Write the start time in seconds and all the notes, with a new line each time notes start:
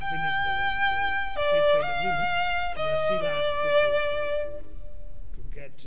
0.00 G5
1.36 D5
1.82 F5
2.76 D#5
3.21 D5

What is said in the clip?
finished the, the free trade agreement, Brazil asked to, to, to, to get